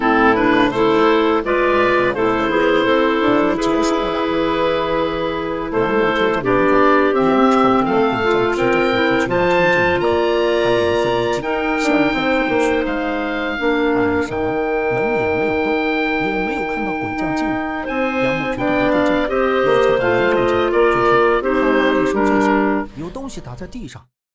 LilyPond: <<
  \new Staff \with { instrumentName = "oboe" } { \time 4/4 \tempo 4 = 84 a'8 b'8 c''4 d''4 c''4~ | c''4 b'2. | c''4 d''4 e''4 f''4 | g''4 a''4 ais''2 |
g''2 f''2 | g''1~ | g''4 gis''4 g''8 f''8 dis''4 | f''8 dis''8 d''4 c''4 ais'4 | }
  \new Staff \with { instrumentName = "clarinet" } { \time 4/4 e'4 a'4 b'4 a'8 gis'8 | a'4 gis'2. | a'4 g'2 a'4 | ais'4 c''4 d''2 |
ais'4 c''2 ais'4~ | ais'1~ | ais'4 c''4 d''4 c''4~ | c''4 ais'4 g'2 | }
  \new Staff \with { instrumentName = "clarinet" } { \time 4/4 c'8 d'8 e'4 f'4 e'4~ | e'1~ | e'4 d'4 c'4. f'8~ | f'8 e'8 f'2. |
dis'2. d'4 | dis'1~ | dis'2 d'4 g'4 | f'2 dis'4 d'4 | }
  \new Staff \with { instrumentName = "bassoon" } { \time 4/4 a,4 a4 gis4 a8 b8 | c'8 d'8 e'4 e2 | a4 b4 c'4 a4 | c'4 f4 ais2 |
dis'8 d'8 c'8 ais8 gis4 ais4 | dis1 | dis'4 c'4 b4 c'8 ais8 | a4 ais4 c'4 g4 | }
>>